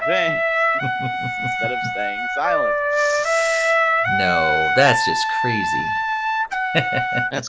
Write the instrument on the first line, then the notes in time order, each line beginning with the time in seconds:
trumpet
0.00 E5
0.79 F#5
2.43 D5
3.24 E5
4.04 F#5
4.84 A5
6.50 F#5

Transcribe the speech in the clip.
things instead of staying silent. No, that's just crazy. That's